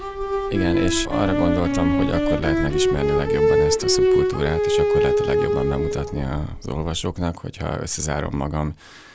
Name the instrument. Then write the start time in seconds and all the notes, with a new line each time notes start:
viola
0.00 G4
0.54 E4
1.10 D4
1.62 C#4
2.13 D4
2.43 E4
2.69 F#4
2.97 G#4
3.25 A4
3.80 F#4
4.32 G#4